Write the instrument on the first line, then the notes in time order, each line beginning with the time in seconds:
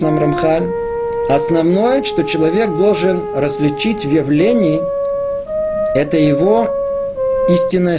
horn
0.00 F4
0.57 A#4
1.68 G#4
4.35 C#5
5.46 D#5
6.04 C#5
7.15 C5